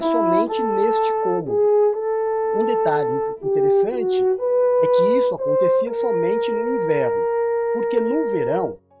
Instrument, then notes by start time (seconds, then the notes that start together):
horn
0.00 E4
0.47 A4
1.46 G#4
1.93 A4
3.41 G4
3.91 F#4
4.38 B4
5.37 C5
5.86 A#4